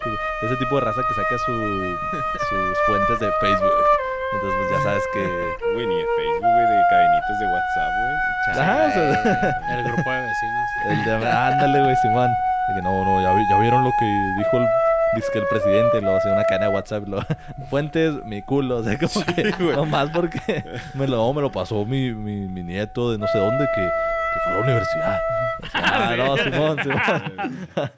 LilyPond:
\new Staff \with { instrumentName = "flute" } { \time 4/4 \tempo 4 = 75 dis''2. d''4 | dis''8 d''8 c''2 ais'4 | f''4 fis''2. | gis''2 fis''2 |
gis''2 e''4 cis''8 d''8 | e''4 fis''2.~ | fis''1~ | fis''4 e''2. | }